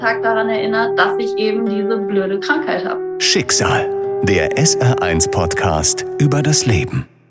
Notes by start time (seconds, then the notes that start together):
0.00 G4
2.30 F#4
3.45 G4
5.73 F#4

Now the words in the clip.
Tag daran erinnert, dass ich eben diese blöde Krankheit habe. Schicksal der SR1-Podcast über das Leben